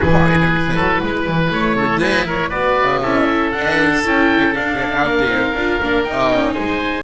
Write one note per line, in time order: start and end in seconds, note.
0.00 0.76 E3
0.00 2.52 E4
0.00 0.75 G#4
0.00 1.51 B4
0.75 1.01 F#3
0.75 1.00 A4
1.03 1.27 G#3
1.03 1.76 B4
1.27 1.50 E3
1.50 2.00 A3
1.50 1.99 C#5
1.76 2.00 A4
1.99 2.50 E4
1.99 2.25 G#4
1.99 2.24 B4
2.26 2.48 A#4
2.26 2.50 C#5
2.48 3.01 B3
2.48 3.02 F#4
2.48 2.99 B4
2.48 3.00 D5
3.01 3.53 C#4
3.01 3.54 E4
3.01 5.03 A4
3.01 3.51 E5
3.51 4.04 D4
3.51 4.01 F#5
4.04 4.54 C#4
4.04 4.55 E4
4.04 4.55 G5
4.54 5.01 D4
4.54 5.28 D4
4.54 6.03 F5
5.01 5.27 A#3
5.01 6.53 A#4
5.28 5.53 C4
5.28 5.53 D#4
5.54 5.80 D4
5.54 5.81 F4
5.81 6.06 A#3
5.81 6.06 D4
6.03 6.30 D#4
6.03 7.01 D#4
6.03 6.54 G5
6.30 6.55 C#4
6.53 7.01 G#3
6.53 7.01 C5
6.53 7.01 G#5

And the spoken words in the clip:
party and everything. And but then, uh, as they're, they're out there, uh